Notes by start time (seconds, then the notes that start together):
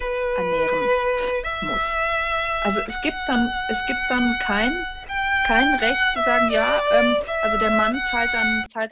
0.00 B4
1.43 E5
2.88 F#5
5.08 G5
5.80 F#5
6.15 E5
6.49 D5
7.27 E5
7.93 F#5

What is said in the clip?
ernähren muss. Also es gibt dann, es gibt dann kein, kein Recht zu sagen, ja, ähm, also der Mann zahlt dann, zahlt